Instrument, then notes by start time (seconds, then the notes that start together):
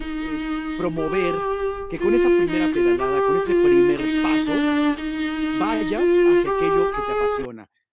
viola
0.00 D#4
0.97 G4
1.99 F4
2.47 D#4
2.74 F4
2.98 G4
3.46 F4
3.97 D#4
4.46 D4
4.97 D#4
5.96 F4
6.45 G4
6.92 G#4